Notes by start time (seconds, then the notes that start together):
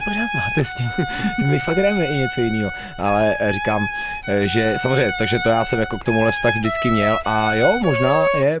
0.00 G#5
0.63 F#5
3.05 G#5
4.22 F#5
6.05 G#5
6.63 E5
7.24 F#5
7.83 C#5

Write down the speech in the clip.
pořád máte s tím? My fakt hrajeme i něco jiného. Ale eh, říkám, eh, že samozřejmě, takže to já jsem jako k tomuhle vztah vždycky měl a jo, možná je